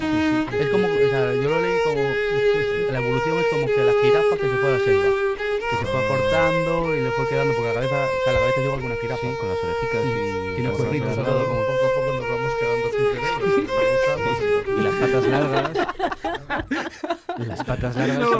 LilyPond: \new Staff \with { instrumentName = "violin" } { \time 4/4 \tempo 4 = 123 dis'4 gis'2 ais'4 | gis'2 ais'4. gis'8~ | gis'4 g'2 gis'8 ais'8 | c''2 ais'2 |
c''2 ais'2~ | ais'2. c''4~ | c''4 ais'4. gis'8 ais'8 g'8 | c''4 ais'8 gis'8 g'2 | }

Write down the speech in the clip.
Sí, sí. Sí, Es como, o sea, yo lo leí como Sí, sí, sí. la evolución es como que la jirafa que se fue a la selva, que se fue Ah. acortando y le fue quedando porque la cabeza, o sea, la cabeza es igual que una jirafa. Sí, con las orejicas Mm. y Tiene cuernitos y todo, como- Poco a poco nos vamos quedando sin cerebro porque no lo usamos. Entonces... y las patas largas. y las patas largas.